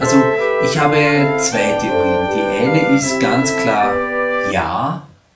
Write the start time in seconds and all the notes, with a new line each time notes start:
0.00 A3 A4 C5 E5
0.37 G4 B4
0.75 D4 F4 A4 F5
1.13 C4 E4
1.50 B3 D4 D5 G5
1.88 A3 C5
2.26 G3 B4
2.65 F5
3.01 C4 E4 G4 E5
3.40 A4
3.78 B3 G4 B4 D5